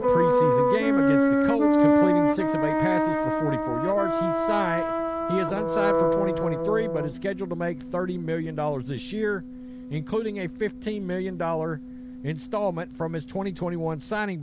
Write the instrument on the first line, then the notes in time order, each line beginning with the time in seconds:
bassoon
0.00 B3
0.78 C#4
1.57 D4
2.36 D#4
3.95 E4
5.52 E3
7.09 B3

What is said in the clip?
preseason game against the Colts, completing six of eight passes for 44 yards. He signed he is unsigned for 2023, but is scheduled to make $30 million this year, including a $15 million installment from his 2021 signing